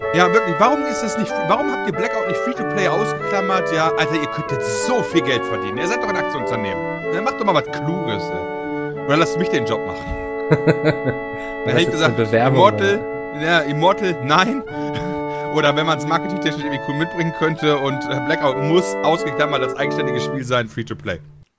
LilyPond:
<<
  \new Staff \with { instrumentName = "trumpet" } { \time 4/4 \tempo 4 = 94 e''4 fis''4 g''8 fis''8 e''4 | d''4 e''8 d''8 cis''4 b'4 | cis''4 d''4 e''2 | fis''2 e''2~ |
e''1~ | e''2. fis''4~ | fis''2 a''4. g''8 | fis''4 e''2 d''4 | }
  \new Staff \with { instrumentName = "horn" } { \time 4/4 cis''4 d''2 cis''4 | a'4 b'4 a'4 b'4 | fis'2 b'4 a'4~ | a'1~ |
a'1~ | a'1~ | a'1~ | a'4 b'4 a'8 g'8 fis'4 | }
  \new Staff \with { instrumentName = "trombone" } { \time 4/4 a'2 d'4 a'8 g'8 | fis'4 e'2~ e'8 d'8 | cis'4 d'2 cis'4 | d'2 cis'2~ |
cis'1~ | cis'2. d'4~ | d'2 e'2 | d'2 cis'4 a4 | }
  \new Staff \with { instrumentName = "tuba" } { \time 4/4 a4 d'8 cis'8 b8 g8 a4 | d4 gis4 a4 gis4 | ais4 b8 fis8 g8 e8 a4 | d8 e8 fis8 d8 a2~ |
a1~ | a2. d4~ | d4 d'4 cis'2 | d'4 g4 a4 d4 | }
>>